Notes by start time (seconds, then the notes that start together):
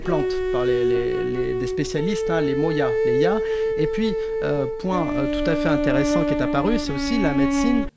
0.03 F#4
1.96 A4
4.90 D4
6.86 C#4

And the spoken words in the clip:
plantes par les, des spécialistes hein, les moyas les ya. Et puis euh, point tout à fait intéressant qui est apparu c'est aussi la médecine